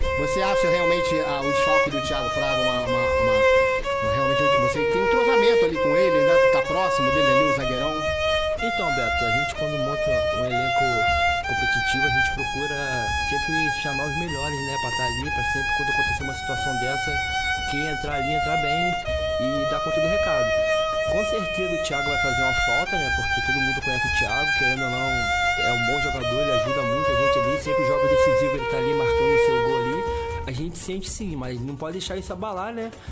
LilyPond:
\new Staff \with { instrumentName = "violin" } { \time 4/4 \tempo 4 = 63 c''4. cis''8 dis''4 c''4 | cis''4 ais'4 c''4 cis''4 | dis''4 f''4 dis''4 f''4 | g''4 gis''2 ais''4 |
gis''4 fis''2 f''4 | dis''2. f''4 | g''4 gis''8 g''8 f''4. dis''8 | cis''4 c''4 ais'2 | }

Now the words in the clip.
você acha realmente ah, o desfalque do Thiago Fraga uma, uma, uma- Realmente você tem um entrosamento ali com ele, ainda tá próximo dele ali, o zagueirão. Então, Beto, a gente quando monta um elenco competitivo, a gente procura sempre chamar os melhores, né, pra estar ali, pra sempre quando acontecer uma situação dessa, quem entrar ali entrar bem e dar conta do recado. Com certeza o Thiago vai fazer uma falta, né? Porque todo mundo conhece o Thiago, querendo ou não, é um bom jogador, ele ajuda muita gente ali. Sempre joga decisivo, ele tá ali marcando o seu gol ali. A gente sente sim, mas não pode deixar isso abalar, né?